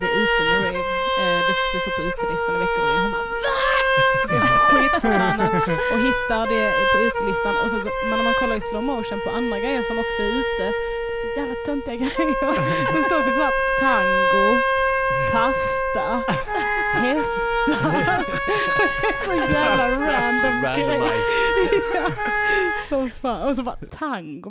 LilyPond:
\new Staff \with { instrumentName = "oboe" } { \time 4/4 \tempo 4 = 84 ais'4 c''2 ais'4~ | ais'4 c''4 d''4 g'8 a'8 | b'4 c''4 ais'4 c''4 | ais'1~ |
ais'4 c''2.~ | c''2. gis'4 | ais'4 gis'8 cis''4. c''4 | gis'4 ais'2 gis'4 | }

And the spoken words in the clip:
det är ute med rave? Eh, det, det står på utelistan i Veckorevyn. Hon bara VA? Hon blir skitförbannad och hittar det på utelistan. Och så- men om man kollar i slow motion på andra grejer som också är ute, det är så jävla töntiga grejer. Det står typ så här tango, pasta, hästar. Det är så jävla random grejer. Randomized. ja, så fan. Och så bara tango,